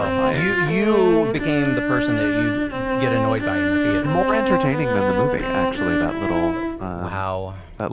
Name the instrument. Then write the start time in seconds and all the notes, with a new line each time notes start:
cello
0.00 C4
0.37 F4
0.67 A3
1.39 D4
2.70 C4
3.39 D4
4.05 C4
4.70 B3
5.41 C4
5.75 D4
6.08 E4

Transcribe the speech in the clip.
horrifying. you you became the person that you get annoyed by in the theater. More entertaining than the movie, actually. That little, uh, wow. that